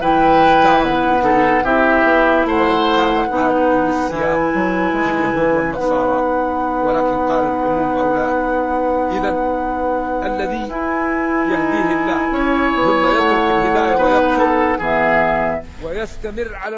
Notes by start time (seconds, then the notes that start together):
0.00 E3 E4 B4 G5
0.81 B3 F#5
1.20 D#4 A4
1.63 C4 E4 G4 E5
2.03 B3
2.45 A3 C5 F#5
3.27 B3 D#4 B4
4.09 E3 E4 G#5
4.54 F#3
4.92 G#3
5.34 E3
5.74 B3 D#4 F#5
10.67 E4 G#5
11.47 D#4
12.30 C#4 C#5
12.74 B3
13.16 A3 F#5
13.96 B3 D#4 B4
14.38 A4
14.78 E3 B3 G#4 E5